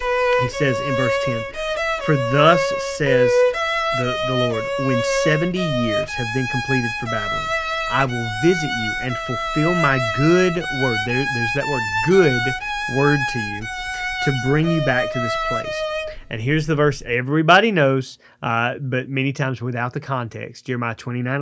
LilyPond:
\new Staff \with { instrumentName = "violin" } { \time 4/4 \tempo 4 = 119 b'4 cis''2 dis''8 e''8 | cis''2 b'4 e''4 | dis''4 cis''2 dis''4 | gis''2 e''2 |
fis''2 e''2~ | e''4 fis''4 gis''4 a''4 | fis''4 gis''2 fis''4~ | fis''4 dis''4 e''4 dis''4 | }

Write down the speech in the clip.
He says in verse 10, For thus says the, the Lord, when 70 years have been completed for Babylon, I will visit you and fulfill my good word. There, there's that word, good word to you, to bring you back to this place. And here's the verse everybody knows, uh, but many times without the context Jeremiah 29